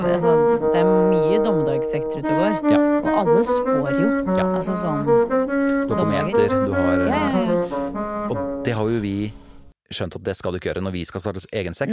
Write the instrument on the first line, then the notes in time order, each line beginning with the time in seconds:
bassoon
0.00 F3
0.20 A#3
0.58 D#3
2.22 D#4
2.62 D4
3.04 D#4
3.24 A#3
3.45 B3
3.64 C4
3.83 C#4
4.25 F#3
4.64 G#3
5.05 A#3
5.29 C4
5.46 C#4
5.89 G#3
6.31 A#3
6.47 C4
6.71 C#4
7.10 G#3
7.31 F#3
7.45 F3
7.69 C#3
7.93 G#3
8.31 C#3